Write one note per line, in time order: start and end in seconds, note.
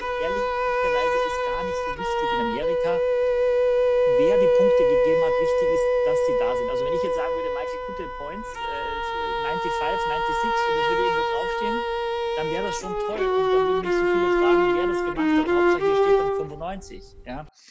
0.00 1.96 B4
1.96 2.61 A#4
2.61 8.54 B4
8.54 12.81 A#4
12.81 13.14 G#4
13.17 13.83 F#4
13.83 15.15 F4
15.16 15.46 D#4
15.46 15.79 F4
15.79 16.45 G4